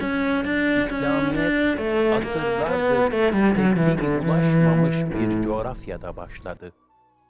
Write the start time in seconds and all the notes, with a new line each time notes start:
0.00 C#4
0.44 D4
0.89 C#4
1.35 D4
1.77 A3
2.23 A#3
2.66 B3
3.11 A3
3.33 G3
3.55 F#3
3.76 E3
4.00 D3
4.22 E3
5.13 A2